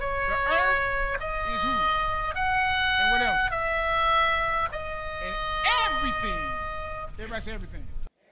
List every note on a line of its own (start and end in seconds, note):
0.00 1.18 C#5
1.20 2.34 D#5
2.34 3.50 F#5
3.50 4.68 E5
4.72 7.07 D#5